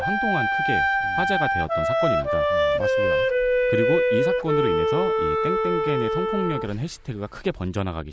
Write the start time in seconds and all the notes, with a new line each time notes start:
0.00 G5
1.68 E5
2.24 D5
2.79 C5
3.30 B4
4.45 A4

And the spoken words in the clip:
한동안 크게 음. 화제가 되었던 사건입니다. 음. 맞습니다. 그리고 이 사건으로 인해서 이 땡땡겐의 성폭력이라는 해시태그가 크게 번져나가기